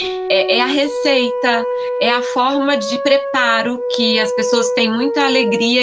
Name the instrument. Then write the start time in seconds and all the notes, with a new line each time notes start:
horn
0.00 F#4
0.82 B4
2.47 C#5
3.72 B4
4.92 A#4